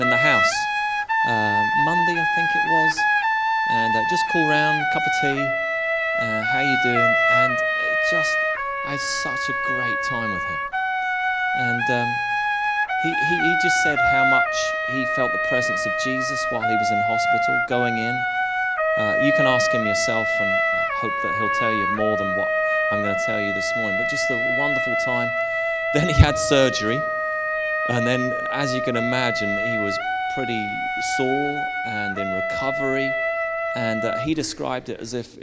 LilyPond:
\new Staff \with { instrumentName = "trumpet" } { \time 4/4 \tempo 4 = 56 e''8 gis''8 a''4 gis''8 a''16 gis''16 a''4 | gis''8 fis''8 e''4 fis''8 e''8 dis''4 | cis''2 fis''4 gis''4 | fis''16 gis''16 fis''8 f''8 dis''2 f''8~ |
f''8 fis''4 dis''4 e''4 cis''8~ | cis''8 dis''4 e''2~ e''8~ | e''8 dis''2~ dis''8 e''4 | fis''2 e''2 | }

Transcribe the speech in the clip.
in the house uh, Monday, I think it was, and uh, just call round, cup of tea, uh, how you doing? And just, I had such a great time with him. And um, he, he, he just said how much he felt the presence of Jesus while he was in hospital, going in. Uh, you can ask him yourself and uh, hope that he'll tell you more than what I'm going to tell you this morning. But just a wonderful time. Then he had surgery. And then, as you can imagine, he was pretty sore and in recovery. And uh, he described it as if